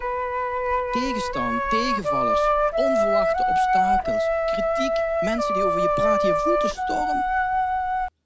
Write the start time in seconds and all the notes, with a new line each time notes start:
0.00 B4
1.32 C#5
2.04 D5
2.72 E5
3.34 F#5
4.03 E5
5.37 D5
6.75 F#5